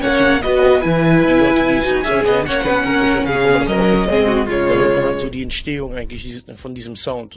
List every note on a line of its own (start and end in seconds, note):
0.00 0.42 A#3
0.00 0.41 C#4
0.00 0.41 C#5
0.00 0.41 F#5
0.41 0.84 B3
0.41 0.81 F#4
0.41 2.03 B4
0.41 0.81 D#5
0.81 1.23 E3
0.81 1.82 E4
0.81 2.43 G#5
1.23 1.84 E4
1.82 2.05 D#4
1.82 2.03 F#4
2.03 2.25 C#4
2.03 2.45 G#4
2.03 2.23 E5
2.25 2.45 B3
2.25 2.45 D#5
2.45 2.65 A#3
2.45 4.09 C#4
2.45 2.62 C#5
2.45 3.25 F#5
2.62 2.84 B3
2.62 2.83 B4
2.84 3.24 C#4
2.84 3.25 A#4
3.24 3.65 C#3
3.24 3.67 G#4
3.24 3.65 F5
3.66 4.08 F#3
3.66 4.07 A#4
3.66 4.47 D#5
4.08 4.48 G#3
4.08 4.47 C4
4.08 4.28 G#4
4.28 4.46 F#4
4.46 5.29 C#3
4.46 5.28 G#3
4.46 5.27 F4
4.46 5.31 C#5